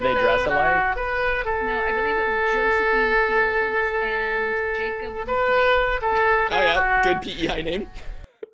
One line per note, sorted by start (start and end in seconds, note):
0.00 0.48 B4
0.48 0.96 F#4
0.96 1.45 B4
1.45 5.26 A4
5.27 6.00 B4
6.01 6.50 A4
6.50 6.74 G#4
6.74 7.24 F#4